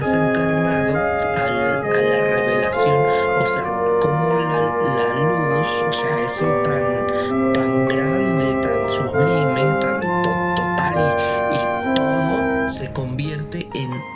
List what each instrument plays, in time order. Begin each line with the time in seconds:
0.00 tuba C4, trombone G#4, horn D#5, trumpet G#5
0.93 tuba C#4, trumpet F5
1.38 horn C#5
1.81 tuba G#3, horn C5, trumpet D#5
2.72 tuba A3, trombone F4, trumpet F5
3.64 tuba A#3, horn A#4, trumpet D5
6.36 tuba B3, trombone G4, horn D5
7.27 tuba C4, horn C5, trumpet E5
8.65 tuba A#3
9.11 tuba A3, trombone C4, trumpet F5
9.56 tuba G3
10.00 tuba F3, trombone F4, trumpet A5
10.90 tuba A#3, horn D5, trumpet G5
11.83 tuba C4, trombone E4, horn C5
12.28 horn A#4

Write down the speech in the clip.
es encarnado, a la revelación, o sea, como la, luz, o sea, eso tan, tan grande, tan sublime, tan total y, y todo se convierte en